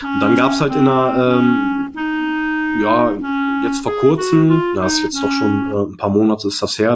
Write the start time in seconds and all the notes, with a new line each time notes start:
0.01 C#4
0.66 C4
1.25 C#4
1.94 D#4
3.19 C#4
3.84 G#4
4.14 F#4
4.46 F4
4.78 D#4
5.11 C#4